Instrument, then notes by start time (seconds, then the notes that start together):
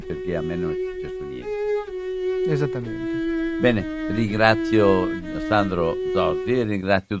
viola
0.02 F#4
1.41 G#4
1.87 F#4
2.85 E4
3.77 D#4
4.30 E4
5.23 D#4
5.72 F#4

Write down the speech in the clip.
perché a me non è successo niente. esattamente. Bene, ringrazio Sandro Zorzi e ringrazio